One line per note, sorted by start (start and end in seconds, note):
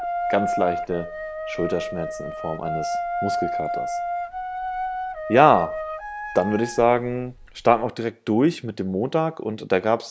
0.00 0.86 F5
0.88 2.59 D#5
2.59 4.29 F5
4.29 5.14 F#5
5.14 5.98 D#5
5.98 6.84 G#5